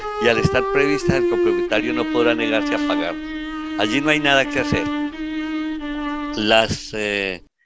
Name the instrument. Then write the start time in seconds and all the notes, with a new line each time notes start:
viola
0.00 G#4
0.32 G4
1.00 F4
1.70 D#4
2.37 D4
3.05 D#4
4.43 D4
5.12 D#4
5.79 D4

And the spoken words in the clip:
y al estar previstas el copropietario no podrá negarse a pagarlas. Allí no hay nada que hacer. Las, eh,